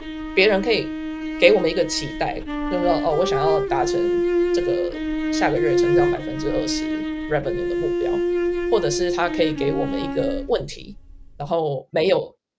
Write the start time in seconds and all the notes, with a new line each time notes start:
0.00 D#4
2.46 D4
3.10 G4
3.67 F4
4.93 D#4
5.54 F4
6.18 D#4
7.44 F4
9.26 D#4
9.55 C#4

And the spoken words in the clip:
别人可以给我们一个期待，就是说，哦，我想要达成这个 下个月成长百分之二十 revenue 的目标，或者是他可以给我们一个问题，然后没有